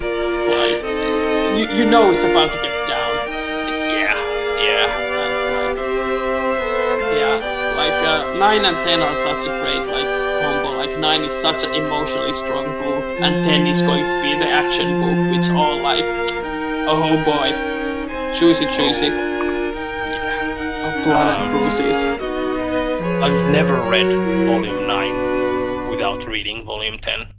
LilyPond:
<<
  \new Staff \with { instrumentName = "violin" } { \time 4/4 \tempo 4 = 73 d''4 dis''4 f''2 | g''4 f''2 e''4~ | e''8 f''8 g''4 e''4. f''8 | g''4 e''2. |
a''2. f''4 | g''2 gis''2 | g''4 fis''4 f''4 dis''4 | cis''2 b'2 | }
  \new Staff \with { instrumentName = "violin" } { \time 4/4 ais'4 a'4 ais'4 d''4 | dis''4 d''2 c''4~ | c''4 d''4 c''2 | d''4 c''2.~ |
c''2. ais'4~ | ais'2 c''4 ais'4~ | ais'2 gis'4 fis'8 b'8~ | b'4 ais'4 fis'2 | }
  \new Staff \with { instrumentName = "viola" } { \time 4/4 f'4 dis'4 d'8 f'8 ais'4~ | ais'4 gis'4 g'2 | a'4 g'2.~ | g'1 |
f'1 | dis'2. f'4 | dis'4. cis'8 b8 cis'8 dis'4 | gis'4 fis'8 e'8 d'2 | }
  \new Staff \with { instrumentName = "cello" } { \time 4/4 ais4 c'4 d'4 ais4 | dis'4 ais4 b4 c'4 | b8 a8 b4 c'2 | b4 c'2. |
f4 f'4 f4 ais4 | dis'4 cis'4 c'4 d'4 | dis'2 gis8 ais8 b4 | f4 fis4 b,2 | }
>>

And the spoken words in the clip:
Like, Yeah, you you know it's about to get down yeah, yeah. and like yeah like uh, 9 and 10 are such a great like combo like 9 is such an emotionally strong book and 10 is going to be the action book which all like oh boy juicy juicy Oh, yeah. oh, blood um, and bruises I've never read volume 9 without reading volume